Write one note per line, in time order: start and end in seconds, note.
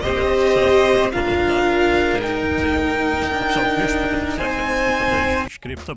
0.00 1.12 C4
0.00 1.11 G4
0.00 1.12 C5
0.00 1.09 D#5
1.11 2.21 D4
1.11 2.20 F4
1.11 4.37 A#4
1.11 2.20 F5
2.21 5.48 D#4
2.21 3.30 D#4
2.21 4.37 G5
3.30 4.39 D4
4.37 5.48 C4
4.37 5.46 C5
4.37 5.46 G#5